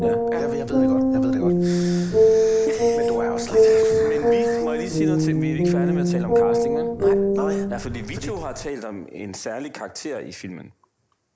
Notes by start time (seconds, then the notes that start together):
0.00 A#3
0.72 C4
1.40 F3
2.12 A3
2.78 A#3
3.52 A3
4.21 A#3
4.90 D#3
5.57 F3
6.28 A#3
7.00 G3